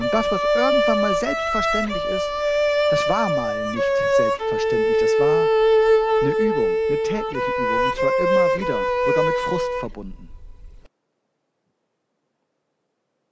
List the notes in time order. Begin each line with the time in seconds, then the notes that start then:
0.00 D5
1.23 E5
1.89 D5
3.76 C#5
4.39 A4
7.33 B4
7.96 C5
8.61 B4